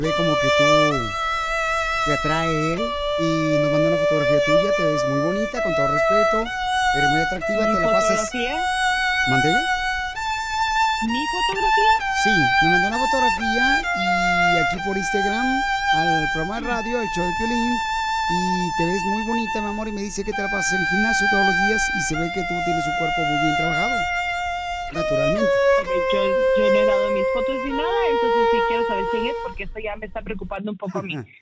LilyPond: \new Staff \with { instrumentName = "violin" } { \time 4/4 \tempo 4 = 65 d''4 e''2 d''4~ | d''2 e''4 fis''4 | e''4 fis''2 a''4 | ais''8 a''8 g''4 a''8 g''8 f''4 |
g''2 a''2~ | a''2 g''2 | f''2. dis''8 cis''8 | c''2 ais'2 | }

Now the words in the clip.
ve como que tú te atrae él y nos mandó una fotografía tuya, te ves muy bonita, con todo respeto, eres muy atractiva, ¿Mi te la pasas. fotografía? ¿Mandé? ¿Mi fotografía? Sí, me mandó una fotografía y aquí por Instagram al programa de radio, el show de Piolín, y te ves muy bonita, mi amor, y me dice que te la pasas en el gimnasio todos los días y se ve que tú tienes un cuerpo muy bien trabajado, naturalmente. Ok, yo, yo no he dado mis fotos ni nada, entonces sí quiero saber quién es porque esto ya me está preocupando un poco a mí.